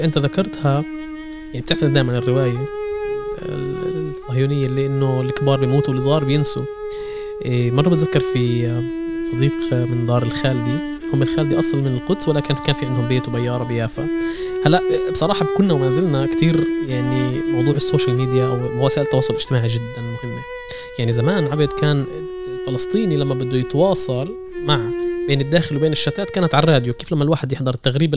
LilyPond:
\new Staff \with { instrumentName = "viola" } { \time 4/4 \tempo 4 = 71 dis'2 e'8 fis'8 gis'4 | fis'4 gis'2.~ | gis'4 fis'4 e'2 | d'4 e'4 d'2~ |
d'8 e'8 fis'4 g'8 fis'8 e'4 | d'8 e'8 fis'8 g'8 a'4 b'4~ | b'4 a'8 g'8 fis'2~ | fis'4 f'4 ais'2 | }